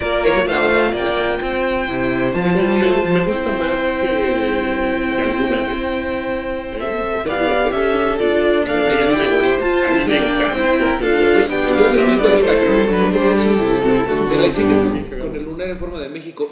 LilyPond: <<
  \new Staff \with { instrumentName = "violin" } { \time 4/4 \tempo 4 = 128 d''8 cis''8 f''4 g''2~ | g''4 a''2 g''4~ | g''1~ | g''2~ g''8 e''4 f''8~ |
f''8 e''4 d''4 f''4 g''8~ | g''8 a''4 g''2 f''8~ | f''8 g''8 f''8 e''8 d''8 c''4 b'8 | c''8 a'2~ a'8 g'4 | }
  \new Staff \with { instrumentName = "violin" } { \time 4/4 ais'4 c''4 d''4 c''4~ | c''1~ | c''1~ | c''2.~ c''8 d''8~ |
d''8 a'2 d''4. | c''4. d''4 c''8 ais'8 a'8~ | a'8 g'2 a'4. | g'4. fis'16 e'16 fis'4 d'4 | }
  \new Staff \with { instrumentName = "viola" } { \time 4/4 f'1 | e'4 f'2 e'4~ | e'1~ | e'2~ e'8 a'4 g'8~ |
g'4. f'4 a'4 g'8~ | g'8 f'8 e'8 d'4 e'4 f'8~ | f'8 d'4 c'8 d'8 e'4 d'8~ | d'4 e'8 c'8 a8 d'16 c'16 b4 | }
  \new Staff \with { instrumentName = "cello" } { \time 4/4 ais4 a4 ais4 c'4 | c4 f8 g8 a8 f8 c'4~ | c'1~ | c'2.~ c'8 b8~ |
b8 cis'4 d'2 e'8~ | e'8 f'4 ais4 c'4 d'8~ | d'8 b4 c'8 b8 a8 g8 fis8 | g4 c4 d4 g,4 | }
>>